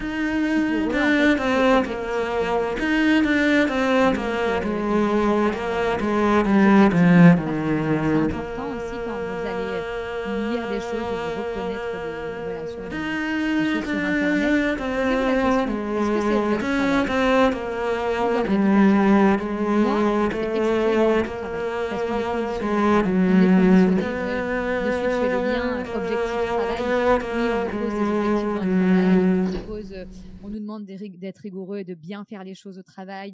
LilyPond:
\new Staff \with { instrumentName = "cello" } { \time 4/4 \tempo 4 = 65 dis'4 d'8 c'8 ais4 dis'8 d'8 | c'8 ais8 gis4 ais8 gis8 g8 f8 | dis4 ais2.~ | ais2 dis'4 d'4 |
c'4 gis4 cis'8 c'8 ais4 | g4 gis4 a4 ais4~ | ais8 gis8 fis4 b2 | ais4 b8 ais8 gis4 fis4 | }